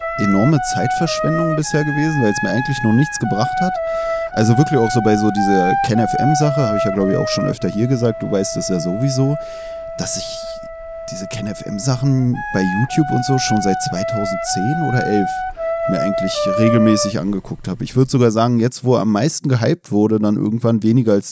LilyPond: \new Staff \with { instrumentName = "flute" } { \time 4/4 \tempo 4 = 112 e''4 fis''4 dis''4 gis''4~ | gis''2 fis''4 e''4 | fis''2 g''4 fis''4 | e''4 dis''4 e''2~ |
e''1~ | e''2. gis''4 | fis''2 e''4 fis''4~ | fis''4 e''4. d''4. | }